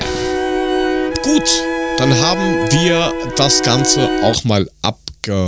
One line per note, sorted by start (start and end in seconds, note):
0.00 1.12 D#4
0.00 1.11 F#4
0.00 4.35 B4
0.00 1.10 F#5
1.10 3.29 E4
1.10 3.27 E4
1.10 3.28 G#5
3.27 4.35 D#4
3.27 4.35 F#4
3.27 4.35 F#5